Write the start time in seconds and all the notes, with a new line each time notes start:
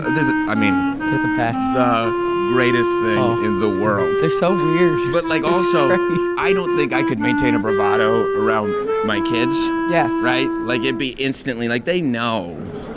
0.00 D#4
0.50 C#4
0.96 D#4
1.49 C4
2.00 F4
3.94 G4
4.45 F4
5.20 E4
5.43 F4
6.39 G4
6.63 F4
6.88 E4
7.17 D4
7.64 G4
8.60 G#4
8.85 A4
9.11 E4